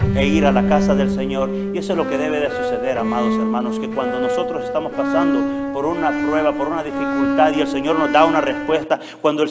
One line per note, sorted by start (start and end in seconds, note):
0.00 1.96 G3
1.97 2.46 C4
2.46 2.96 B3
2.96 3.93 A3
3.93 4.91 B3
4.91 5.89 C#4
5.89 6.87 D4
6.87 7.85 C#4
7.85 8.83 D4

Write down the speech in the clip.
en ir a la casa del Señor. Y eso es lo que debe de suceder, amados hermanos, que cuando nosotros estamos pasando por una prueba, por una dificultad y el Señor nos da una respuesta, cuando el